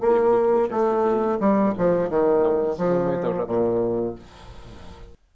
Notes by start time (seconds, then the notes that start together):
0.00 A#3
0.71 A3
1.39 G3
1.78 F3
2.09 D#3
2.77 F3
3.46 A#2